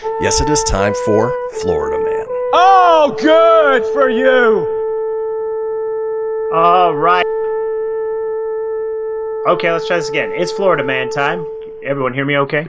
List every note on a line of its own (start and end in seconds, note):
0.01 0.75 A4
0.75 1.51 B4
1.53 2.26 A4
2.26 3.02 B4
3.04 12.14 A4